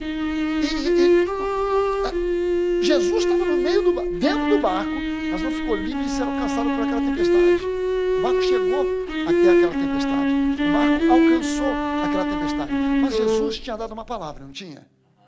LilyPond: \new Staff \with { instrumentName = "viola" } { \time 4/4 \tempo 4 = 142 dis'2 f'4 g'4~ | g'4 f'2.~ | f'2 d'4 dis'4~ | dis'2 cis'2~ |
cis'4 f'4 fis'2~ | fis'4. dis'8 f'4 cis'4~ | cis'4 d'4 e'4 d'4~ | d'2 cis'4 a4 | }